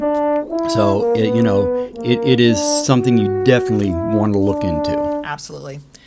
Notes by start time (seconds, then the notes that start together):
0.00 D4
0.49 E4
0.97 A#3
1.18 B3
1.93 A#3
2.42 D4
2.88 F#4
3.82 E4
4.32 D4